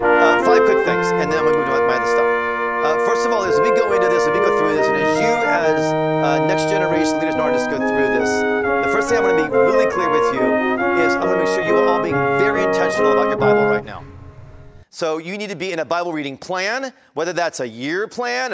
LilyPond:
<<
  \new Staff \with { instrumentName = "trumpet" } { \time 4/4 \tempo 4 = 139 ais'4 c''2 d''4~ | d''1 | c''4 d''2 dis''4 | f''4 g''2.~ |
g''2 gis''4 fis''4 | f''4 fis''4 f''8 dis''8 cis''4 | dis''4 f''4 dis''2 | f''4 dis''2 f''4 | }
  \new Staff \with { instrumentName = "horn" } { \time 4/4 f'4. g'8 a'4 ais'4~ | ais'1 | c''4 ais'2.~ | ais'1~ |
ais'4 b'4 gis'2~ | gis'4 ais'4 c''4 ais'4 | gis'8 fis'8 f'4 ais'4 gis'4~ | gis'4 ais'4 gis'2 | }
  \new Staff \with { instrumentName = "trombone" } { \time 4/4 d'4 c'4 f'2~ | f'1~ | f'2. dis'4~ | dis'8 d'8 dis'2.~ |
dis'1 | cis'2 c'4 f'4 | dis'4 cis'2 c'4 | cis'2 c'4 gis4 | }
  \new Staff \with { instrumentName = "tuba" } { \time 4/4 ais4 a4 f4 ais4~ | ais1 | a4 ais4 gis4 g8 dis8 | ais4 dis2. |
dis'4 b4 c'2 | cis'4 ais4 a4 ais4 | c'4 cis'4 fis4 gis4 | cis4 fis4 gis4 cis4 | }
>>